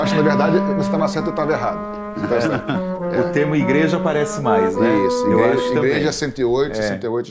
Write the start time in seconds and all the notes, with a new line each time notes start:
0.00 G3
1.18 G#3
2.72 F#3
2.98 F3
3.58 F#3
4.13 G#3
4.42 A3
4.73 B3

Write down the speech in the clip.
acho que, na verdade, você estava certo e eu estava errado. É. O termo igreja aparece mais, né? Isso, igreja, eu acho igreja 108, é. 68